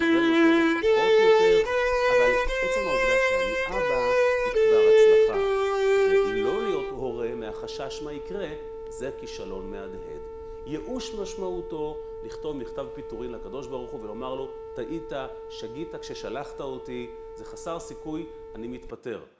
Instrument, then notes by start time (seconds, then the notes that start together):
violin
0.00 E4
0.82 A4
1.65 B4
2.47 C5
3.72 B4
4.54 A4
5.33 G4
6.97 A4